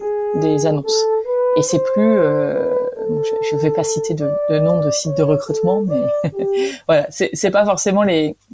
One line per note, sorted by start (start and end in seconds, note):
0.00 0.82 G#4
0.84 1.25 A4
1.25 1.66 B4
1.66 2.50 C5
2.53 2.95 B4
2.95 4.19 A4
4.19 5.03 D5
5.03 5.45 C#5
5.46 5.87 A4
5.87 6.29 D5
6.32 6.71 G4